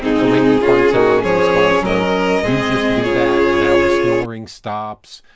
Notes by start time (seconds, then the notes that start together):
0.00 G#2 C4 D#4 G#4
0.60 C#3 C#4 F4
0.91 D#3 F#4
1.22 F3 G#4 C#5
1.81 F#3 A#4 D#5
2.41 G#3 C4 G#4
3.03 C#3 F4 C#5